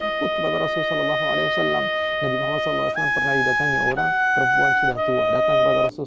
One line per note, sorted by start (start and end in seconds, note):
0.00 2.95 D#5
2.95 3.93 G#5
3.95 4.94 F#5
4.94 5.89 D#5